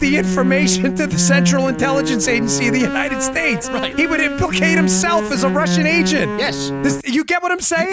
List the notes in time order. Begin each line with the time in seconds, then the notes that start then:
0.02 F#3
1.10 F3
1.68 D#3
2.25 C#3
2.80 C#4
3.07 C4
3.36 A#3
3.63 C4
3.92 C#4
4.49 F#3
5.03 G#3
5.34 F#3
5.59 F3
5.90 F#3
6.16 G#3
6.46 C#3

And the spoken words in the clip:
the information to the Central Intelligence Agency of the United States. Right. He would implicate himself as a Russian agent. Yes. This, you get what I'm saying?